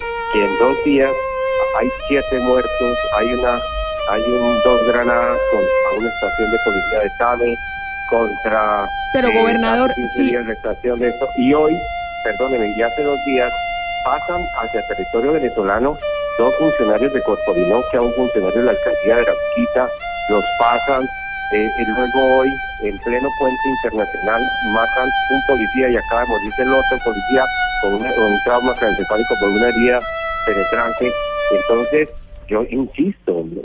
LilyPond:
\new Staff \with { instrumentName = "violin" } { \time 4/4 \tempo 4 = 60 ais'4 c''4 dis''2 | d''4 c''4 f''4 g''4~ | g''2. f''4~ | f''1 |
d''4 dis''4 d''2 | f''4 g''2 a''4 | g''2 a''8 g''8 fis''4 | g''8 fis''16 g''16 fis''4 e''4 d''4 | }